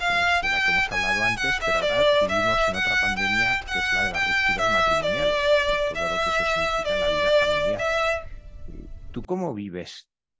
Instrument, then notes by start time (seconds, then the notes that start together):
violin
0.00 F5
0.42 G5
0.91 G#5
1.36 F#5
1.61 E5
1.82 D5
2.28 E5
2.73 F#5
3.16 G5
3.67 F#5
4.13 G5
4.58 E5
5.02 D5
5.94 E5
6.84 D5
7.78 E5